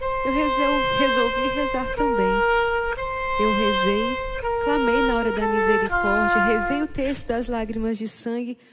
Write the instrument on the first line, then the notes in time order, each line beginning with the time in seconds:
oboe
0.00 C5
1.97 A#4
2.97 C5
4.42 A#4
5.40 A4
5.89 F4